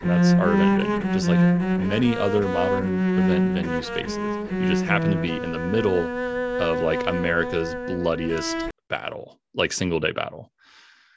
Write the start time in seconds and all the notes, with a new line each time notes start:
0.04 F3
0.42 G3
0.80 G#3
1.02 F#3
1.22 F3
1.60 F#3
1.84 G#3
2.03 A#3
2.43 B3
2.82 F#3
3.65 B3
3.83 A#3
4.05 G#3
4.50 F#3
4.86 E3
5.27 B3
8.29 E4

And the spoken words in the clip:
and that's our event venue. Just like many other modern event venue spaces. You just happen to be in the middle of like America's bloodiest battle, like single day battle.